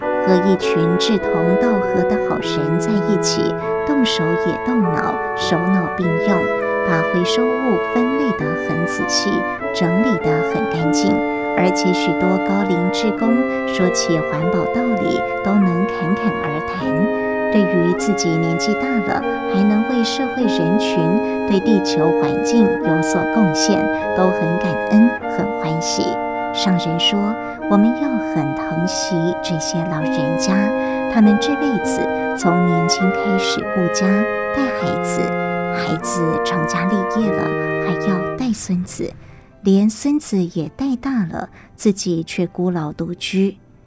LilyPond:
<<
  \new Staff \with { instrumentName = "trumpet" } { \time 4/4 \tempo 4 = 50 b'2. cis''4 | d''4 e''8 d''8 cis''4 d''4 | e''8 f''16 g''16 f''2 e''4 | f''4 cis''4 dis''4 f''4 |
g''4 gis''2 g''4 | gis''4 f''2 g''4~ | g''4 gis''4 g''4 f''4 | dis''4 f''4 d''4 dis''4 | }
  \new Staff \with { instrumentName = "horn" } { \time 4/4 fis'4 e'8 fis'8 gis'4 a'4~ | a'4 b'4 a'4 d'4 | a'2~ a'8 ais'8 c''4~ | c''4 ais'4 gis'2 |
ais'4 gis'4 ais'2 | c''4 ais'2.~ | ais'4 c''4 ais'4 gis'8 ais'8 | c''2 ais'2 | }
  \new Staff \with { instrumentName = "trombone" } { \time 4/4 d'8 cis'8 b4 e'2 | fis'4 e'2 g'8 f'8 | e'8 cis'8 d'2 g'4 | f'2 dis'4 cis'4~ |
cis'4 dis'4 ais4 dis'4~ | dis'4 d'2 dis'4~ | dis'2 cis'8 dis'8 f'8 g'8 | gis'2 f'4 g'4 | }
  \new Staff \with { instrumentName = "tuba" } { \time 4/4 b8 a8 gis8 fis8 e4 a4 | gis8 fis8 gis4 a4 b4 | cis'8 a8 d'2 c'8 ais8 | a4 ais4 c'4 cis'4 |
ais4 c'4 d'4 dis'4 | gis4 ais2 dis'4 | cis'4 c'4 ais8 c'8 cis'4 | gis4 f4 ais4 dis4 | }
>>